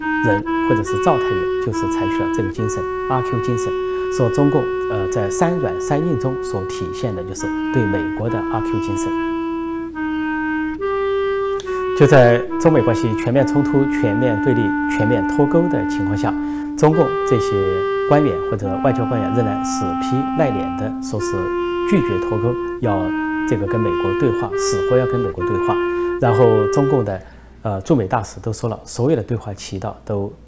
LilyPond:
\new Staff \with { instrumentName = "clarinet" } { \time 4/4 \tempo 4 = 71 dis'8 e'8 fis'4 e'4 fis'4~ | fis'1~ | fis'8. dis'4 e'2 dis'16~ | dis'8. g'4 fis'4 e'4 d'16~ |
d'1 | g'2 c'2~ | c'4 f'2 dis'4 | f'4 g'4 f'4 g'4 | }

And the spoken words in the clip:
人，或者是赵太爷，就是采取了这个精神，阿 Q 精神。说中共呃在三软三硬中所体现的就是对美国的阿 Q 精神。就在中美关系全面冲突、全面对立、全面脱钩的情况下。中共这些官员或者外交官员仍然死皮赖脸的说是拒绝脱钩，要这个跟美国对话，死活要跟美国对话。然后中共的呃驻美大使都说了，所有的对话渠道都